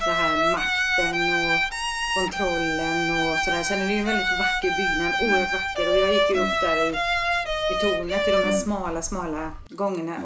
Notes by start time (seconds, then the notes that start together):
0.00 E5
0.57 F#5
1.12 G5
1.70 A#5
2.31 G5
4.05 F#5
4.62 G5
5.75 D5
6.34 E5
6.93 F5
7.45 D#5
8.09 D5